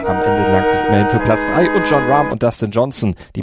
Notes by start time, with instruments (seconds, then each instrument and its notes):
0.00 bassoon D#3, clarinet D#4, oboe A#4, flute F#5
1.17 bassoon G#3, oboe G#4, flute B4